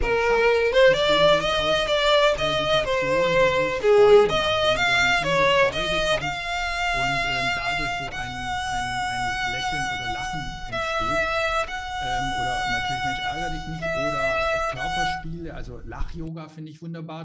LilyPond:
\new Staff \with { instrumentName = "violin" } { \time 4/4 \tempo 4 = 126 ais'4. c''8 d''4 dis''4 | d''4 dis''4 c''2 | gis'4 dis''4 f''4 cis''4 | dis''4 f''2.~ |
f''4 fis''2.~ | fis''2~ fis''8 e''4.~ | e''8 fis''2.~ fis''8~ | fis''4 e''2 fis''4 | }